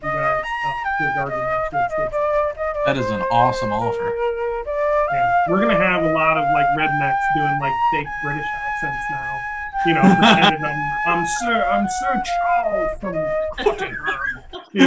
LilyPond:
\new Staff \with { instrumentName = "flute" } { \time 4/4 \tempo 4 = 142 dis''4 ais''4 g''4 dis''4 | f''8 dis''8 d''4 dis''8 d''8 c''4~ | c''4 ais'2 d''4 | f''4 d''4 dis''4 f''4 |
g''2 ais''4 gis''4~ | gis''2. g''4~ | g''4 gis''2 f''4 | fis''4 f''4 dis''8. cis''16 dis''4 | }